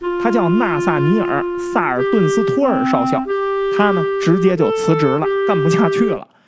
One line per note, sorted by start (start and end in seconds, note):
0.01 1.95 F4
1.95 2.60 G4
2.61 3.25 C4
3.25 4.56 G4
4.56 5.21 A4
5.21 6.18 G4